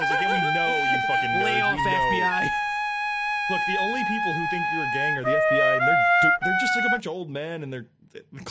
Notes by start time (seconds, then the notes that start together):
0.00 G5
1.76 A#5
2.30 G#5
5.23 D#5
5.79 F5
6.41 F#5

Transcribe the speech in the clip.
It's like yeah, we know you fucking nerds. Lay off. FBI. Look, the only people who think you're a gang are the FBI, and they're they're just like a bunch of old men, and they're